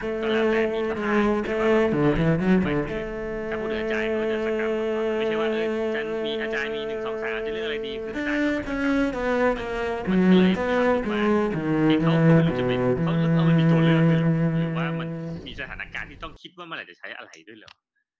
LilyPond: \new Staff \with { instrumentName = "cello" } { \time 4/4 \tempo 4 = 125 a2 gis4 a4 | d8 e8 fis8 d8 a2~ | a1~ | a1~ |
a4 d'4 cis'4 b4 | ais4 fis4 b4 gis4 | dis4 e4 b,4 e4~ | e1 | }